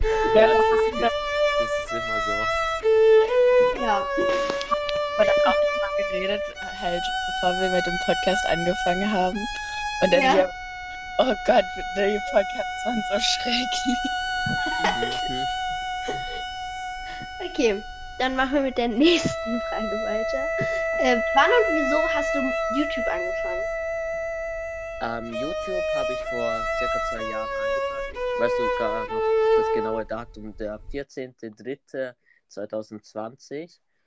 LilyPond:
\new Staff \with { instrumentName = "violin" } { \time 4/4 \tempo 4 = 64 a'4 d''4 e''4 a'8 b'8 | cis''4 d''2 fis''4~ | fis''2 gis''4 fis''4~ | fis''1~ |
fis''1~ | fis''16 e''2.~ e''8.~ | e''2. dis''4 | e''4 cis''4 b'4 a'4 | }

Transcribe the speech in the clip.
Ja, das ist, das ist immer so. Ja. Aber dann auch mal geredet, halt, bevor wir mit dem Podcast angefangen haben. Und dann ja. hier Oh Gott, die Podcasts waren so schrecklich. Okay, dann machen wir mit der nächsten Frage weiter. Äh, wann und wieso hast du YouTube angefangen? Ähm, YouTube habe ich vor circa zwei Jahren angefangen. Ich weiß sogar noch das genaue Datum, der 14.03.2020.